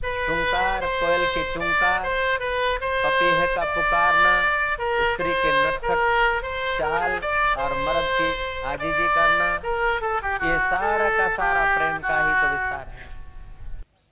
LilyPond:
\new Staff \with { instrumentName = "oboe" } { \time 4/4 \tempo 4 = 150 b'2 c''2 | d''4 c''4 b'4 c''4~ | c''4 d''2. | ais'4 c''4. ais'4. |
c''4 ais'8 gis'8 d''4 c''4~ | c''2 d''2 | ais'4 a'8 g'8 fis'4 a'4~ | a'8 g'4. fis'2 | }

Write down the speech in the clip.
टुंकार, कोयल की टुंकार, पपीहे का पुकारना, स्त्री के नटखट, चाल और मर्द की आजीजी करना, ये सारा का सारा प्रेम का ही तो विस्तार है।